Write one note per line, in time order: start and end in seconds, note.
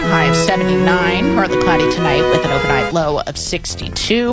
0.00 0.48 E3
0.00 0.48 G#4
0.00 0.97 B4
0.00 0.47 E5
0.47 0.97 F#3
0.47 1.22 F#4
0.47 1.44 C#5
0.97 1.46 F#2
0.97 1.45 A#4
1.22 1.46 E4
1.46 1.94 B2
1.46 1.95 D#4
1.46 1.95 F#4
1.46 1.95 B4
1.94 2.42 B3
1.94 2.43 F#4
1.94 2.91 B4
1.94 2.44 D#5
2.42 2.67 A#3
2.42 2.91 G#4
2.42 2.91 F5
2.68 2.91 G#3